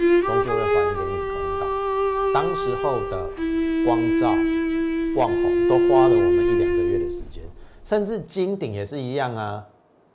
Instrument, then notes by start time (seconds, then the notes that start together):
viola
0.00 F4
0.22 G4
0.47 G#4
0.95 G4
3.37 E4
5.26 F4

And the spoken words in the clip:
终究会还给你公道。当时候的光照、望红都花了我们一两个月的时间，甚至金鼎也是一样啊。